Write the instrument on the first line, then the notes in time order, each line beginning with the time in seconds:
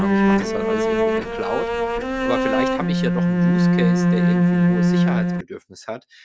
cello
0.00 G3
0.42 A3
1.22 A#3
2.01 C4
2.80 F3